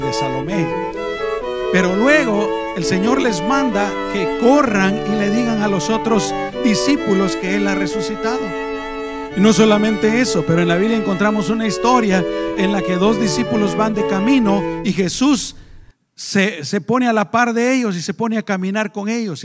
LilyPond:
<<
  \new Staff \with { instrumentName = "violin" } { \time 4/4 \tempo 4 = 129 cis''4 b'4 e''4 dis''4 | e''4 cis''4 a'4 d''4 | e''2 d''2~ | d''4 b'8 cis''8 d''4 e''4 |
fis''4 e''2. | fis''2 e''2~ | e''4 cis''4 d''4 cis''4 | d''2 cis''4 b'4 | }
  \new Staff \with { instrumentName = "flute" } { \time 4/4 a'4 gis'8 a'8 b'8 cis''8 b'4~ | b'4 a'4 e'4 a'4 | b'4 a'8 e'8 fis'2 | a'4 g'4 b'4 a'4~ |
a'1~ | a'1~ | a'2 b'4 a'8 cis''8 | b'8 a'8 gis'4 a'2 | }
  \new Staff \with { instrumentName = "viola" } { \time 4/4 e'2~ e'8 gis'8 fis'4 | e'2 cis'4 d'4~ | d'4 cis'4 a2 | d'2 fis'4 e'4 |
d'4 cis'2. | d'2 cis'2~ | cis'4 fis'4 e'2 | fis'4 b4 cis'8 d'8 e'4 | }
  \new Staff \with { instrumentName = "tuba" } { \time 4/4 a4 e8 fis8 gis8 a8 b8 a8 | gis8 e8 a4. g8 fis4 | g4 a4 d2 | fis4 g4 b4 cis'4 |
d'4 a2. | d8 e8 fis8 d8 a2~ | a2 gis4 a4 | d4 e4 a4 e4 | }
>>